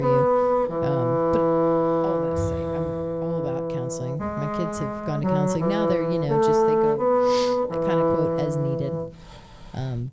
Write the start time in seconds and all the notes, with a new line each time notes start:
0.00 B3
0.68 E3
4.18 G#3
5.22 F#3
5.58 E3
6.28 A3
6.97 B3
7.69 E3